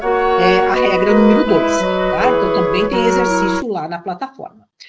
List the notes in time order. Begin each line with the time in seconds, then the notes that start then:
0.00 A#3 F#4 C#5 F#5
0.72 B3 B4 D#5
1.07 A#3
1.45 G#3 E4 E5
1.78 F#3 F#4 D#5
2.17 E3 G#4 C#5
2.90 F#3 F#4 A#4
3.25 E4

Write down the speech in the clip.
é, a regra número 2, tá? Então, também tem exercício lá na plataforma.